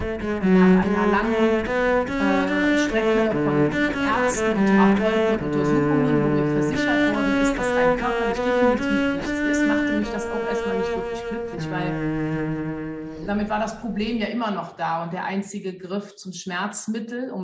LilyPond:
\new Staff \with { instrumentName = "cello" } { \time 4/4 \tempo 4 = 145 a8 gis8 fis4 gis4 a4 | b4 cis'4 d'4 a4 | d4 d'8 cis'8 b8 a8 g4 | a4 d2.~ |
d16 d'4 cis'4 b4 ais8.~ | ais16 b4 cis'4 d'4.~ d'16~ | d'16 ais2.~ ais8. | dis1 | }